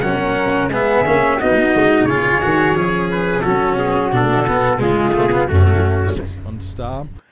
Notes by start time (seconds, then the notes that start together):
0.00 F#3 C#4 A#4 F#5
0.68 G#3 B3 G#4 E5
1.05 A#3 C#4
1.37 B3 D#4 F#4 D#5
1.75 G#3
2.03 C#3 G#4 C#5
2.10 F4
2.41 D#3 F#4
2.74 F3 C#4 G#4
3.11 B4
3.40 F#3 C#4 F#4 A4
3.78 G#4
4.12 B2 D4 A4
4.47 B3
4.77 C#3 G#3 F4 G#4
5.12 A3
5.31 B3
5.47 F#2 A3 C#4 F#4